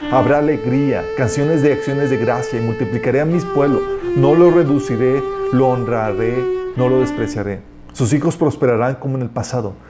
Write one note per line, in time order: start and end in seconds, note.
0.00 0.34 D4
0.36 3.29 A4
3.31 4.00 G4
4.01 4.65 F4
4.65 6.03 G4
6.05 6.74 F#4
6.76 7.45 D4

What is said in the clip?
Habrá alegría, canciones de acciones de gracia y multiplicaré a mis pueblos. No lo reduciré, lo honraré, no lo despreciaré. Sus hijos prosperarán como en el pasado.